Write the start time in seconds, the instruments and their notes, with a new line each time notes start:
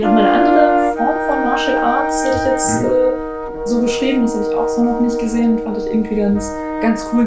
0.00 bassoon D4, clarinet F4, oboe A#4, flute F5
0.93 clarinet D#4, bassoon D#4, flute G5
2.83 flute F#5
3.52 bassoon D#3
6.32 bassoon D#4